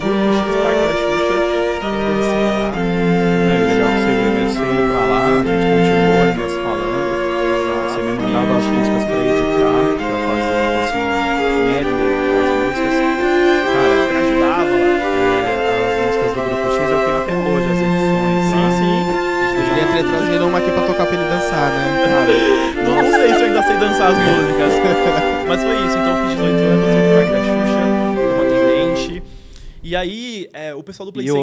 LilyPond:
<<
  \new Staff \with { instrumentName = "violin" } { \time 4/4 \tempo 4 = 66 d''2 dis''4 f''4~ | f''4 e''4 f''4 cis''4~ | cis''4 dis''2 f''4~ | f''4 g''2. |
f''2 e''4 a''4~ | a''2. g''4~ | g''4 f''4 g''4 f''4 | e''4 d''2 c''4 | }
  \new Staff \with { instrumentName = "violin" } { \time 4/4 ais'2. a'4~ | a'4 g'4 a'4 f'4~ | f'4 dis'4 g'4 c''4 | ais'8 gis'8 g'4 c''2~ |
c''8 b'8 c''2.~ | c''2 d''2 | c''8 ais'8 a'4 g'2~ | g'4 a'4 g'2 | }
  \new Staff \with { instrumentName = "viola" } { \time 4/4 g'4 f'4 g'4 c'4~ | c'2. ais4~ | ais2 dis'2 | cis'4 d'4 e'8 f'8 g'8 e'8 |
f'8 g'8 a'4 g'4 f'4~ | f'1 | e'4 f'4 d'2 | c'4. b16 a16 b4 e'4 | }
  \new Staff \with { instrumentName = "cello" } { \time 4/4 g8 a8 ais4 g4 f4 | g4 c4 f4 ais4~ | ais4 g4 dis4 gis4 | ais4 b4 c'8 d'8 e'8 c'8 |
d'4 c'2 f4~ | f4 f'8 e'8 d'8 c'8 ais4 | c'4 d'4 b2 | c'4 f4 g4 c4 | }
>>